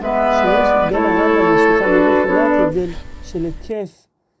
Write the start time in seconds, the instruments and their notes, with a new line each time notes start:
0.00 bassoon G#3, clarinet B3, oboe B4, flute E5
0.45 flute D5
0.91 bassoon A3, clarinet E4, oboe A4, flute C#5
1.80 bassoon D4, clarinet F#4, flute B4
2.26 bassoon B3, clarinet D4, flute C#5
2.48 flute D5